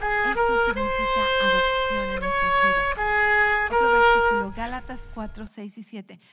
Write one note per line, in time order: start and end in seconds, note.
0.00 0.35 G#4
0.35 0.72 A#4
0.75 2.21 C5
2.21 2.94 C#5
2.96 3.70 G#4
3.71 4.45 A#4